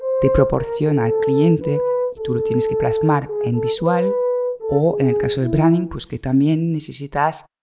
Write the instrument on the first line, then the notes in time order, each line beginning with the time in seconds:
horn
0.00 C5
0.56 A#4
0.83 A4
1.60 B4
2.16 A4
3.25 G#4
3.53 A4
3.78 B4
4.60 A4
4.86 G#4
5.39 E4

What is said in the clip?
te proporciona al cliente y tú lo tienes que plasmar en visual o en el caso del branding pues que también necesitas